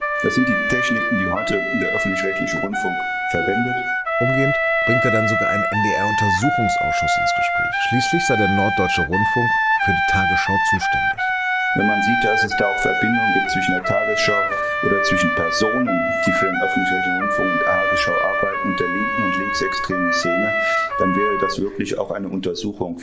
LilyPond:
\new Staff \with { instrumentName = "trumpet" } { \time 4/4 \tempo 4 = 89 d''2 e''2 | fis''2 e''2~ | e''8 a''4 f''2 g''8~ | g''4. a''4 g''4 a''8 |
g''8 fis''4 g''4 fis''4 g''8 | fis''8 e''4 d''2 e''8~ | e''8 fis''4 d''2 cis''8~ | cis''4. d''8 e''4 cis''4 | }